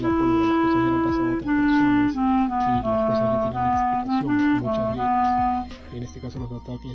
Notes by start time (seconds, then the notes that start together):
0.00 E4
1.44 D4
2.13 C4
2.47 B3
2.82 A3
3.51 B3
4.05 C4
4.25 D4
4.62 A3
4.95 B3